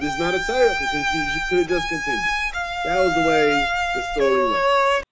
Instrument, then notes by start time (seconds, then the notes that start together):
violin
0.00 G5
1.69 G#5
2.53 F5
4.19 C#5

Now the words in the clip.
This is not a Tzarech. He could have just continued. That was the way the story went.